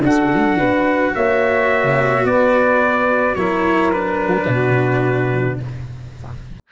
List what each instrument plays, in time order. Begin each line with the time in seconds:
0.00 tuba D4, cello F#4, saxophone A4, trumpet F#5
0.57 saxophone B4
1.13 tuba A#3, saxophone C#5, trumpet E5
2.24 tuba B3, saxophone B4, trumpet D5
3.34 tuba F#3, cello E4, saxophone A#4, trumpet C#5
3.91 cello D4, trumpet B4
4.47 tuba B2, saxophone F#4